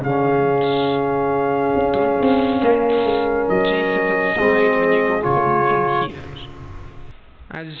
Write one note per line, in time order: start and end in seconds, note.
0.00 1.74 C#3
0.00 4.37 C#4
0.00 2.63 G#4
0.00 3.49 F5
1.76 2.19 C#4
2.20 2.62 C4
2.62 3.04 A#3
2.62 4.37 A#4
3.04 3.48 G#3
3.49 4.36 F#3
3.49 5.23 D#5
4.37 5.24 G#3
4.37 5.21 C4
4.37 6.11 G#4
5.21 6.11 C#3
5.21 6.08 F4
5.21 6.10 C#5